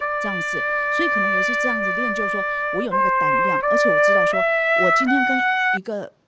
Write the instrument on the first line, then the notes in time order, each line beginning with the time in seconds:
trumpet
0.00 D5
2.90 C5
3.61 D5
4.32 E5
5.06 F#5